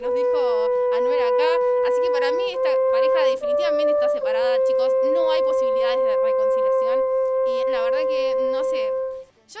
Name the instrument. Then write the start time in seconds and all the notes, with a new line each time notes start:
horn
0.00 B4
2.53 C5
3.41 D5
4.21 C5